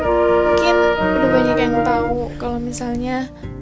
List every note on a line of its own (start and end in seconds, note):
0.00 0.96 A#3
0.00 0.96 F4
0.00 2.13 A#4
0.00 0.94 D5
0.94 1.21 F#3
0.94 2.14 D#4
0.94 1.65 D#5
1.21 1.45 F3
1.47 1.70 D#3
1.69 2.17 A#2
1.69 2.17 F5